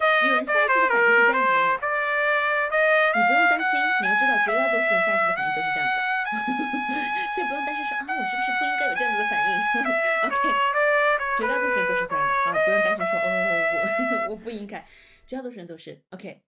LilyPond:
\new Staff \with { instrumentName = "trumpet" } { \time 4/4 \tempo 4 = 134 dis''4 d''8 c''8 ais'4 c''4 | d''2 dis''4 f''4 | fis''4 gis''4 e''2 | fis''2 gis''2~ |
gis''2 fis''2 | gis''2 e''4 cis''4 | d''4 cis''8 b'4. cis''4 | dis''4 e''2. | }